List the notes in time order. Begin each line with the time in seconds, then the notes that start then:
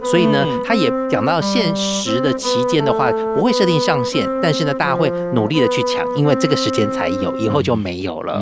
0.00 B3
0.66 C4
1.39 G3
2.04 C4
2.42 B3
2.77 A3
3.44 B3
4.11 C4
4.82 F3
5.52 B3
6.22 C4